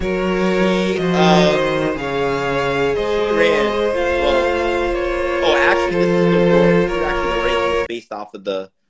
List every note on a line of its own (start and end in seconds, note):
0.00 0.95 F#3
0.00 1.95 F#4
0.00 1.00 A#4
0.00 0.95 C#5
0.95 1.48 F3
0.95 1.99 C5
0.95 1.93 D#5
1.48 1.95 D#3
1.95 2.93 C#3
1.95 3.91 G#4
1.95 2.95 C#5
1.95 2.94 F5
2.94 3.92 G#3
2.94 5.40 C5
2.94 3.93 D#5
3.92 4.91 A3
3.92 7.86 F4
3.92 4.93 F5
4.91 5.89 A#3
4.91 5.91 C#5
5.40 5.90 A#4
5.90 6.87 F3
5.90 6.87 A4
5.90 6.89 C5
6.87 7.86 A#3
6.87 7.86 A#4
6.87 7.86 C#5